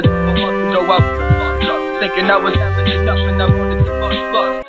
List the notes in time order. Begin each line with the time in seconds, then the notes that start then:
0.00 F3 G4 B4 D5
0.39 G3
0.76 C4 C5 E5
1.17 D4 F5
1.57 D#4 G5
1.95 F4
2.31 G4 D5
2.73 B4
3.07 G3
3.86 C4 C5 D#5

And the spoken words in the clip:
a couple months ago, I was the fuck up. Thinking I was having enough and I wanted to bust bust.